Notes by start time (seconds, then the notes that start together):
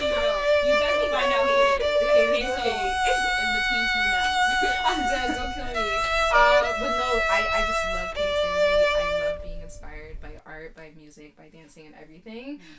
0.00 D5
1.19 C#5
1.80 D5
2.40 F#5
5.74 E5
6.33 D5
6.63 E5
8.15 D5